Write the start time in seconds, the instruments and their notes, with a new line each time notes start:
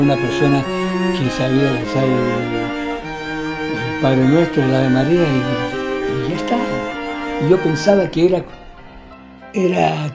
0.00 cello C#3, viola F4, violin C#5 G#5
0.62 cello F#3, viola F#4, violin A#5
0.91 viola F4
1.20 cello C4, viola D#4, violin D#5 G#5
1.50 cello A#3
1.82 cello G#3, violin C5 F5
2.38 cello A#3, viola D4, violin A#4
3.01 cello D#3, viola D#4, violin G5
4.21 cello D#4, violin F5
4.53 violin G5
4.82 cello D4
5.13 cello C4, viola D4, violin D5
5.43 cello B3
5.71 cello C4, viola D#4, violin G4
6.04 cello A#3
6.30 cello G#3, violin C5 F5
6.92 cello A#3, viola D4, violin A#4
7.50 cello D#3, viola A#3, violin G5